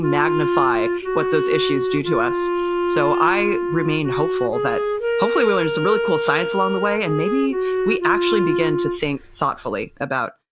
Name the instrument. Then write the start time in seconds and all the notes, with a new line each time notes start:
clarinet
0.00 F4
1.01 F#4
2.02 F4
4.01 F#4
4.50 G#4
5.00 A#4
7.02 G#4
7.49 F#4
7.99 F4